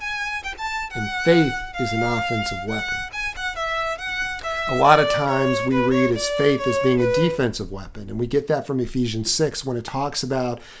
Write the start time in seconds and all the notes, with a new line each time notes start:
0.00 G#5
0.43 G5
0.58 A5
0.90 F#5
1.73 F5
2.67 F#5
3.13 G#5
3.36 F#5
3.55 E5
3.97 F#5
4.43 E5
4.84 D5
5.27 C#5
5.70 B4
5.91 C#5
6.15 D5
6.57 C#5
6.97 B4